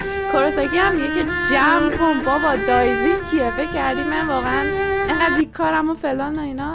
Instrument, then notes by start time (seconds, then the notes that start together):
cello
0.00 G4
0.63 F4
0.96 D#4
1.28 F4
1.59 D4
1.96 D#4
2.23 F4
2.56 G4
3.19 F4
4.47 G4
5.08 F4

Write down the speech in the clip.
کوروساکی هم میگه که جمع کن بابا دایزی کیه؟ فکر کردی من واقعا انقدر بیکارم و فلان و اینا.